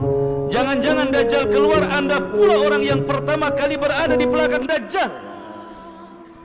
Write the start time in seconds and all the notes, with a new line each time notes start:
0.00 C#3
0.56 C#4
0.88 C4
1.14 A#3
1.43 G#3
1.73 F#3
2.30 G#3
2.90 C#3
3.44 C#4
4.06 B3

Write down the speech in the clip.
Jangan-jangan Dajjal keluar Anda pula orang yang pertama kali berada di belakang Dajjal.